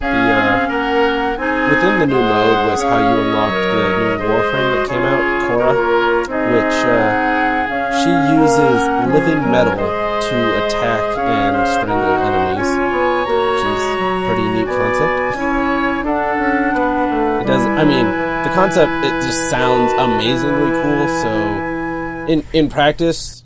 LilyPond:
<<
  \new Staff \with { instrumentName = "flute" } { \time 4/4 \tempo 4 = 86 f''4 fis''4 gis''4 fis''4 | f''8 dis''2~ dis''8 cis''4~ | cis''4 dis''4 fis''4 f''4~ | f''8 fis''8 gis''4 dis''2 |
f''4 fis''4 gis''4 ais''4~ | ais''4 gis''2 fis''4~ | fis''4 gis''2. | a''4 gis''2. | }
  \new Staff \with { instrumentName = "oboe" } { \time 4/4 gis'4 ais'4 gis'4 c''4 | cis''2 c''4 gis'4 | ais'4 gis'2. | ais'4 gis'8 ais'8 c''2 |
cis''8 c''8 ais'8 c''8 cis''2~ | cis''4 d''4 cis''4 a'4 | b'1~ | b'1 | }
  \new Staff \with { instrumentName = "clarinet" } { \time 4/4 cis'2 dis'4 gis'4~ | gis'4 ais'4 gis'8 fis'8 f'4 | fis'16 f'8. dis'2 cis'4~ | cis'2 gis'2~ |
gis'4 fis'4 f'4 fis'4~ | fis'2 e'4 d'4~ | d'4 e'2. | fis'4 e'2. | }
  \new Staff \with { instrumentName = "bassoon" } { \time 4/4 cis'8 c'8 ais4 c'4 gis4 | cis'4 fis4 gis4 cis4 | ais4 c'2 cis'4 | ais4 f8 fis8 gis2 |
cis'4 dis'4 cis'8 b8 ais8 gis8 | fis4 b4 cis'4 d'8 cis'8 | b8 a8 g8 fis8 e2 | dis4 e2. | }
>>